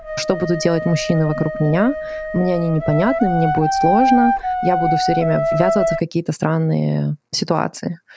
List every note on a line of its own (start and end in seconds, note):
0.00 2.79 D#5
2.79 3.19 E5
3.19 3.59 F#5
3.59 4.39 G5
4.41 5.20 F#5
5.20 6.00 E5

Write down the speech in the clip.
что будут делать мужчины вокруг меня, мне они непонятны, мне будет сложно, я буду все время ввязываться в какие-то странные ситуации.